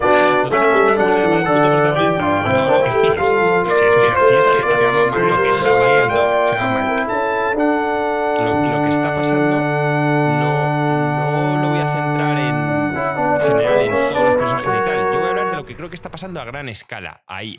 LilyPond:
<<
  \new Staff \with { instrumentName = "trumpet" } { \time 4/4 \tempo 4 = 123 d''4 e''4 fis''2 | g''2~ g''8 f''4 d''8~ | d''8 c''4 d''4 c''4 f''8~ | f''8 g''2 a''4 fis''8~ |
fis''1~ | fis''1~ | fis''1 | e''4 d''8 cis''2~ cis''8 | }
  \new Staff \with { instrumentName = "horn" } { \time 4/4 fis'4 a'2 d''4~ | d''4 c''4 g'8 a'4 ais'8~ | ais'8 c''4 ais'4 a'8 ais'8 c''8~ | c''8 d''4 c''8 ais'8 a'4.~ |
a'1~ | a'1~ | a'2. d''4~ | d''8 cis''8 b'4 ais'2 | }
  \new Staff \with { instrumentName = "trombone" } { \time 4/4 d'4 cis'4 d'4 a'4 | g'8 f'8 e'8 d'16 e'8. f'4.~ | f'1~ | f'4. e'2 d'8~ |
d'1~ | d'1~ | d'2~ d'8 e'8 d'8 cis'8 | b8 cis'8 d'8 e'8 fis'2 | }
  \new Staff \with { instrumentName = "tuba" } { \time 4/4 b4 a8 g8 fis8 e8 d4 | e8 d'8 c'8 ais8 a8 g8 f8 ais8~ | ais8 a4 ais4 f8 g8 a8~ | a8 ais4 c'4 cis'4 d'8~ |
d'4. d2~ d8~ | d1~ | d2 d'8 cis'8 b8 a8 | gis8 ais8 b4 fis2 | }
>>